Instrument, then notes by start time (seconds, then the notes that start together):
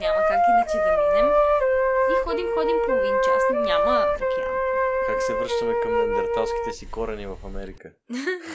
flute
0.00 D#5
0.31 F5
0.66 D#5
0.96 D5
1.60 C5
2.28 A#4
2.88 C5
3.52 D5
4.20 C5
5.48 A#4